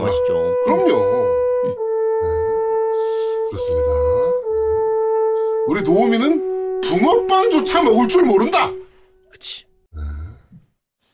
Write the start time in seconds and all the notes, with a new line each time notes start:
0.00 B4
1.76 A4
3.56 B4
4.42 A4
5.75 G4
6.21 F#4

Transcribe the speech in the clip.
맛있죠. 그럼요. 음. 네. 그렇습니다. 네. 우리 노우미는 붕어빵조차 먹을 줄 모른다! 그치.